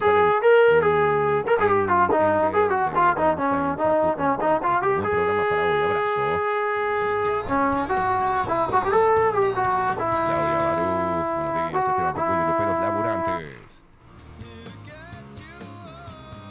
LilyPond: \new Staff \with { instrumentName = "trombone" } { \time 4/4 \tempo 4 = 143 gis'4 ais'4 gis'4. ais'16 gis'16 | g'8 f'8 dis'4 gis'8 fis'8 f'8 dis'8 | cis'4 dis'4 cis'8 dis'8 f'8 g'8 | gis'1~ |
gis'4.~ gis'16 cis'4 fis'4~ fis'16~ | fis'16 e'8 fis'16 g'16 a'4 g'8 fis'4 e'16~ | e'1 | fis'4 e'2. | }